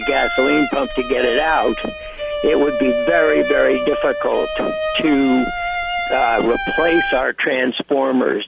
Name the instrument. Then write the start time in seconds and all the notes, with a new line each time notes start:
violin
0.00 F5
0.70 D#5
2.18 D5
4.32 D#5
5.04 F5
6.49 G5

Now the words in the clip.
gasoline pump to get it out, it would be very, very difficult to uh, replace our transformers.